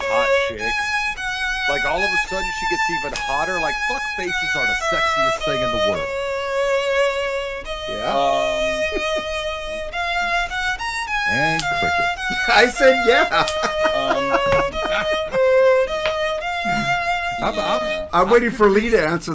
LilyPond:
\new Staff \with { instrumentName = "violin" } { \time 4/4 \tempo 4 = 106 cis''4 gis''4 fis''4. gis''8 | a''4. gis''2 fis''8~ | fis''8 e''4 dis''4 cis''4.~ | cis''4. dis''2~ dis''8~ |
dis''4. f''4 fis''8 ais''8 gis''8~ | gis''8 f''4 fis''4 f''4 dis''8~ | dis''4 cis''4 dis''4 c''4 | dis''4 f''2 dis''4 | }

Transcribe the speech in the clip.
hot chick, like all of a sudden she gets even hotter? Like fuck faces are the sexiest thing in the world. Yeah, Um, And crickets. I said yeah. um, I'm, I'm. I'm waiting for Lee to answer